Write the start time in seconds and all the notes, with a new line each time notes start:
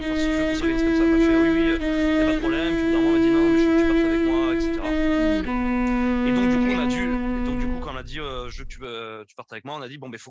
0.00 D#4
0.61 E4
1.80 D#4
2.42 E4
4.82 D#4
5.45 B3